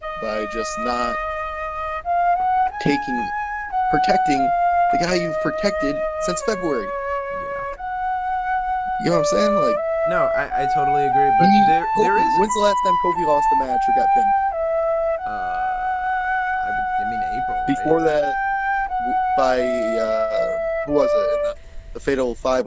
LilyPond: \new Staff \with { instrumentName = "flute" } { \time 4/4 \tempo 4 = 89 dis''2. f''8 fis''8 | gis''4. fis''4 f''4 dis''8~ | dis''4. cis''2 fis''8~ | fis''4. d''4 e''4 fis''8~ |
fis''8 g''4 a''4 b''4 a''8~ | a''16 g''4~ g''16 e''4 fis''4.~ | fis''2. g''4 | fis''4 e''2 d''4 | }